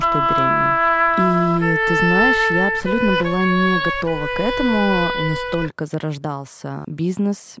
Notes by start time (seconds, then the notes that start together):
0.00 E4
1.60 A4
2.85 B4
3.24 C#5
4.05 B4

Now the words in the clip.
что я беременна. И ты знаешь, я абсолютно была не готова к этому. У нас только зарождался бизнес.